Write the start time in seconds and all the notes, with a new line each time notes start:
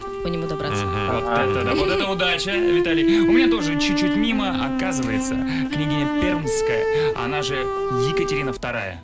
0.00 G4
2.51 F4
2.87 E4
3.58 D4
4.28 C4
5.70 D4
6.44 A4
7.15 G4